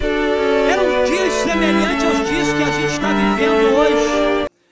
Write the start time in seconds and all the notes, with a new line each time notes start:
0.00 D4 F#4 A4 D5
0.37 C#4
0.74 B3 B4
1.13 A3
1.50 G3 E4 E5
1.87 A3 C#4 A4
2.24 D3 D4 F#5
3.00 G3 A#4 E5
3.37 A3 C#4 A4
3.71 A#3 D4 D5
4.11 G4